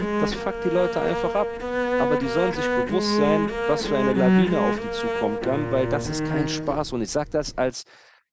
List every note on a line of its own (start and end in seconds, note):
0.00 0.32 G#3
0.33 1.60 A#3
1.60 2.22 B3
2.22 2.54 A#3
2.54 2.86 B3
2.89 3.49 G#3
3.49 3.81 A#3
3.86 4.15 G#3
4.15 4.47 F#3
4.48 4.78 G#3
4.78 5.41 A#3
5.44 6.05 A#2
6.05 6.68 D#3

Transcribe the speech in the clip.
das fuckt die Leute einfach ab. Aber die sollen sich bewusst sein, was für eine Lawine auf die zukommen kann, weil das ist kein Spaß. Und ich sage das als